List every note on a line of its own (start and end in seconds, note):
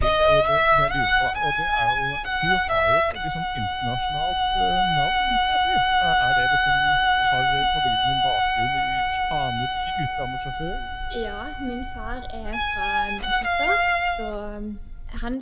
0.01 0.46 D#5
0.46 0.90 E5
0.90 1.34 F#5
1.34 2.24 G#5
2.24 2.68 F#5
2.68 3.13 E5
3.14 12.52 F#5
12.52 13.19 G#5
13.22 13.43 F#5
13.43 14.33 F5